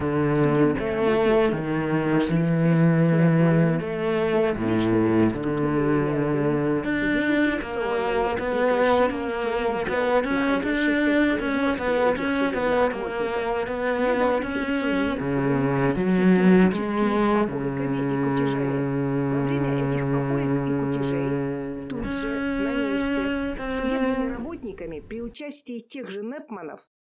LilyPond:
\new Staff \with { instrumentName = "cello" } { \time 4/4 \tempo 4 = 79 d4 a4 dis4 e4~ | e4 a4 a,4 d4~ | d4 d'4 ais4 b4 | ais4 b8 cis'8 d'4 cis'8 b8 |
cis'8 b8 ais4 b4 cis'4 | cis4 fis4 gis4 cis4~ | cis1~ | cis4 cis'2 c'4 | }